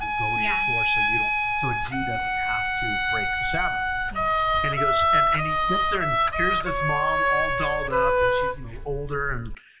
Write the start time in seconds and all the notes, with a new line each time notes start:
0.00 G#5
1.91 F#5
4.15 D#5
4.75 E5
5.37 D#5
5.99 E5
6.31 D#5
6.65 C#5
7.91 B4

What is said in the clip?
will go to your floor, so you don't. So a Jew doesn't have to break the Sabbath. Yeah. And he goes and and he gets there and here's this mom all dolled up and she's you know older and